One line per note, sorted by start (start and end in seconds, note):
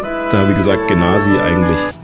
0.00 0.63 G#3
0.00 1.29 E4
0.00 0.66 B4
0.00 0.64 E5
0.64 1.29 A3
0.64 1.60 A4
0.64 1.27 C#5
1.27 1.91 B3
1.27 1.91 D4
1.27 1.90 D5
1.60 1.91 G#4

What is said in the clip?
da, wie gesagt, Genasi eigentlich